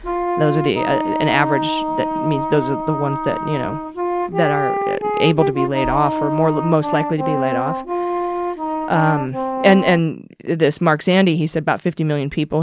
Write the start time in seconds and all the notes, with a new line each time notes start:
0.03 F4
0.71 D#4
3.93 F4
4.31 G4
4.98 G#4
5.35 G4
5.52 F4
5.70 D#4
6.78 D4
7.14 C4
7.84 F4
8.55 D#4
8.90 D4
9.29 C4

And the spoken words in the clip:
Those are the uh, an average that means those are the ones that you know that are uh, able to be laid off or more most likely to be laid off. Um, and and this Mark Zandi, he said about 50 million people.